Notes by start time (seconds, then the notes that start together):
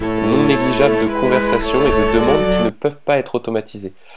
0.00 A2 E4 A4 C#5
0.53 A3
1.07 G#3 B4
1.59 A3 A4 C#5
2.14 G#3 F#4 D5
2.38 F#3